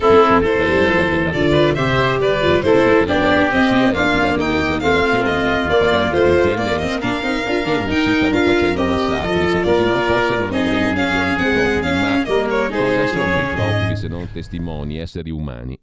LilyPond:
<<
  \new Staff \with { instrumentName = "violin" } { \time 4/4 \tempo 4 = 137 a'4 c''2 d''4 | e''4 d''4 c''4 d''4 | dis''4 f''4 g''4 f''4 | dis''4 d''4 c''4 d''8 dis''8 |
f''2 g''4 f''4 | dis''2 d''2 | dis''4 f''4 fis''4 f''4 | dis''8 cis''8 c''4 cis''4 dis''4 | }
  \new Staff \with { instrumentName = "oboe" } { \time 4/4 e'4 a'2~ a'8 b'8 | c''4 b'4 a'4 g'4~ | g'4 f'4 dis'4 f'4~ | f'1 |
ais'1~ | ais'4 a'4 ais'2 | gis'1 | ais'4 gis'2. | }
  \new Staff \with { instrumentName = "viola" } { \time 4/4 c'4 e'2 f'4 | g'4. f'8 e'4 d'4 | c'4 ais2 c'4~ | c'4 ais4 f4 ais8 c'8 |
d'8 dis'8 f'8 d'8 dis'4 f'4 | g'4 f'2. | dis'4 cis'4 gis4 cis'4 | ais4 dis'4 cis'2 | }
  \new Staff \with { instrumentName = "tuba" } { \time 4/4 a4. g8 f8 e8 d4 | c4 g4 a4 b4 | c'4 d'4 dis'4 a4~ | a4 ais4 a4 ais4~ |
ais8 c'8 d'8 ais8 dis'4 d'4 | c'4 f4 ais2 | c'4 cis'4 c'4 cis'4 | g4 gis4 f8 cis8 gis,4 | }
>>